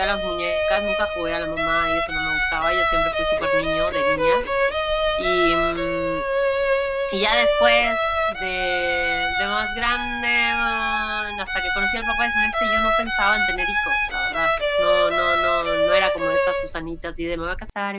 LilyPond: \new Staff \with { instrumentName = "violin" } { \time 4/4 \tempo 4 = 115 dis''2. e''4 | fis''4 e''4 dis''8 cis''8 dis''8 cis''8 | b'8 cis''8 dis''4 e''4 cis''4~ | cis''2 d''4 e''4 |
fis''2. gis''4~ | gis''2 fis''4 gis''4 | e''4 fis''4 gis''4 fis''8 e''8 | d''4 e''4 d''4 cis''4 | }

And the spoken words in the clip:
a las muñecas, nunca jugué a la mamá y eso no me gustaba, yo siempre fui súper niño de niña. Y, mm, y ya después de, de, más grande, mm, hasta que conocí al papá de Celeste, yo no pensaba en tener hijos, la verdad. No, no, no, no era como estas Susanitas y de me voy a casar y